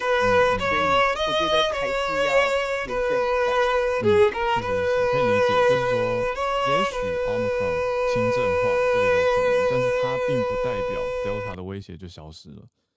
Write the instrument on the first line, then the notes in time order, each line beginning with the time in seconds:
violin
0.00 B4
0.59 C#5
1.15 D#5
1.72 C#5
2.88 B4
4.03 G#4
4.33 A#4
4.62 B4
6.35 C#5
6.92 B4